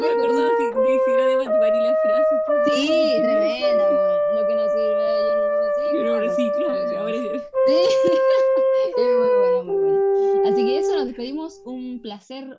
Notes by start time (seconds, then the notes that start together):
0.00 A#4
0.74 C5
1.46 D#5
2.47 D5
2.86 D#5
3.60 D5
7.53 C5
8.93 B4
9.67 G4